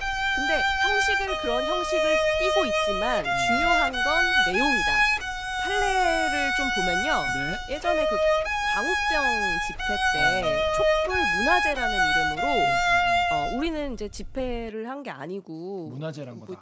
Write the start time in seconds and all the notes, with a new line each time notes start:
0.00 G5
1.27 D#5
3.24 F5
3.93 F#5
4.53 G#5
5.20 F#5
7.83 D#5
8.45 G#5
9.79 F#5
10.42 D#5
11.09 G#5
11.75 F#5
12.36 F5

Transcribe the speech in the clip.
근데 형식을 그런 형식을 띠고 있지만 음. 중요한 건 내용이다. 판례를 좀 보면요. 네. 예전에 그 광우병 집회 때 어. 촛불 문화제라는 이름으로 음, 음, 음. 어, 우리는 이제 집회를 한 게 아니고 문화재란 뭐 거다.